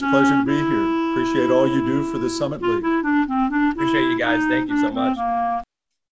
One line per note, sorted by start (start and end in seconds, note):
0.01 0.45 C#4
0.45 2.55 E4
2.60 2.81 F4
2.81 3.02 E4
3.02 3.26 D4
3.26 3.49 C4
3.49 3.73 D4
3.75 4.21 E4
4.21 4.66 D#4
4.66 4.89 D4
4.92 5.15 C4
5.15 5.62 A#3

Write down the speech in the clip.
Pleasure to be here. Appreciate all you do for the Summit League. Appreciate you guys. Thank you so much.